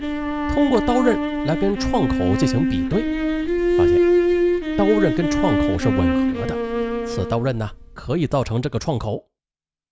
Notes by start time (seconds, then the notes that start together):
0.00 D4
1.74 C4
2.92 D#4
3.46 F4
4.61 D#4
5.20 D4
5.79 C4
6.34 A#3